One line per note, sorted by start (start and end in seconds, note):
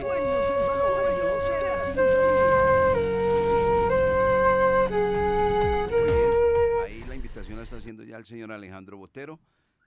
0.00 1.96 C#5
1.96 2.94 C5
2.94 3.89 A#4
3.89 4.88 C5
4.90 5.88 G#4
5.90 6.89 A#4